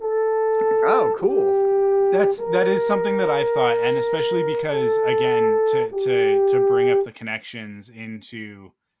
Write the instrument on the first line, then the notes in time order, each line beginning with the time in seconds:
horn
0.00 A4
1.20 G4
2.37 A#4
4.71 A4
5.91 G4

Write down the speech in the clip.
oh, cool. That's that is something that I've thought, and especially because again, to to to bring up the connections into